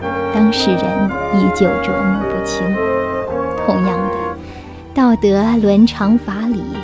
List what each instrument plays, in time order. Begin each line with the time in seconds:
0.00 tuba A#3, trombone C#4, horn A#4, trumpet G5
0.54 tuba C4, trombone D#4
1.08 tuba C#4, trombone F4, horn G#4, trumpet F5
1.61 tuba A#3, trombone C#4, horn C#5
2.19 tuba G3, horn A#4, trumpet D#5
2.70 tuba A3, trombone C4, horn C5
3.28 tuba A#3, trombone C#4, trumpet C#5
3.55 trombone D#4
3.82 trombone F4, horn A#4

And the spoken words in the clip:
当事人依旧琢磨不清。同样的，道德、伦常、法理